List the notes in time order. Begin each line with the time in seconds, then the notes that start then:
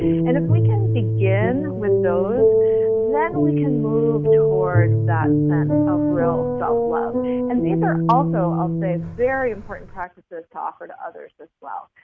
0.00 E3
0.47 A2
1.41 F#3
1.85 G3
2.36 A3
3.33 D3
4.23 A3
4.73 A2
5.20 D3
5.69 D4
6.18 B3
6.65 A#3
7.13 B3
7.57 E3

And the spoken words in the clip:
And if we can begin with those, then we can move towards that sense of real self love. And these are also, I'll say, very important practices to offer to others as well,